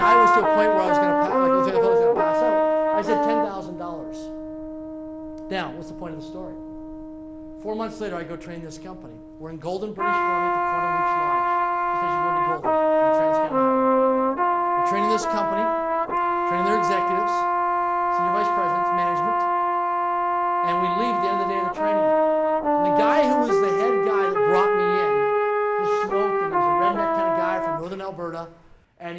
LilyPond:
\new Staff \with { instrumentName = "trombone" } { \time 4/4 \tempo 4 = 69 f'8 dis'8 d'8 c'8 ais8 dis'4 d'8 | dis'1~ | dis'2.~ dis'8 f'8~ | f'2~ f'8 dis'4 c'8~ |
c'8 f'4 e'4 f'4.~ | f'1~ | f'4 dis'4 d'4 g'4 | gis'2 g'8 f'8 e'4 | }